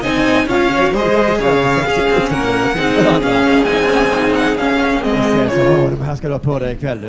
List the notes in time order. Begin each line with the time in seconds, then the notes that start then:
0.00 C4 D#4 D#5 G#5
0.46 C#4 F4 C#5 F5
0.74 F#4
0.93 G#3 G#4 C5 D#5
1.39 C#3 C#5 F5
1.84 C#4 G#4
2.10 C4
2.29 A#3 A#4 F#5
2.74 C4 D#4 G#4
3.20 C#4 F5
3.64 C4 D#4 G#5
3.87 C#4
4.12 D#4
4.34 F#5
4.57 C#4 F5
5.01 G#3 C4 D#5
5.47 C#3 F4 C#5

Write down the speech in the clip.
Det kan väl vara fint. Men det är roligt att vi köper sexiga vuxenblöjor till varandra. Och säger så, åh, de här ska du ha på dig ikväll du.